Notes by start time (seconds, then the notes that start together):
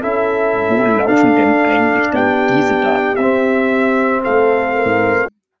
0.00 C#4 E4 A4 E5
1.06 D4 F5
2.12 B3 G4 G5
3.15 C4 E5
4.23 A3 A4 F5
4.74 A#4